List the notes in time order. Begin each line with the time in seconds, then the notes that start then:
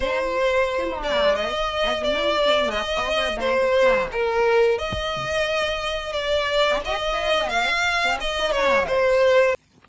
0.00 C5
1.03 D5
1.35 D#5
2.03 D5
2.70 D#5
3.39 C5
4.11 A#4
4.78 D#5
6.12 D5
6.85 D#5
7.49 F5
8.20 D#5
8.51 C#5
8.87 C5